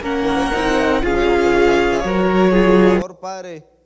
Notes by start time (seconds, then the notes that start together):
0.00 A#3 C#4 A#4 F#5
0.52 C4 D#4
1.01 C#4 F4 G#4 F5
1.99 F#3 F#4 C#5
2.05 A#4
2.51 F4 G#4